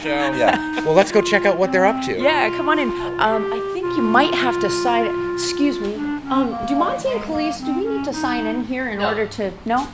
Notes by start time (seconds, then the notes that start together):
0.00 D#4
1.08 F4
1.61 C4
2.16 F4
3.27 G4
3.79 F4
5.93 D4
6.21 C#4
6.48 A#3
7.02 G#3
7.30 A#3
7.58 C4
7.82 C#4
8.10 D#4